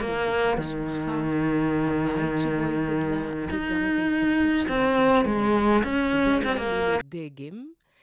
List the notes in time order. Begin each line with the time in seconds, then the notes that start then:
0.00 A#3
0.57 D#3
3.50 D#4
4.68 C4
5.25 G#3
5.84 C#4
6.44 C4
6.56 A#3